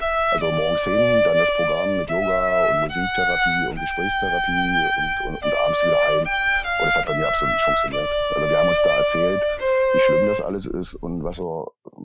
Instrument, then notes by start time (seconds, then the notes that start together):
violin
0.00 E5
0.40 D5
2.08 E5
2.89 F#5
3.76 G5
5.42 D5
6.25 G5
6.64 F5
7.06 E5
7.91 D5
9.59 C5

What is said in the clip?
also morgens hin, dann das Programm mit Yoga und Musiktherapie und Gesprächstherapie und, und, und abends wieder heim. Aber das hat bei mir absolut nicht funktioniert. Also wir haben uns da erzählt, wie schlimm das alles ist und was wir,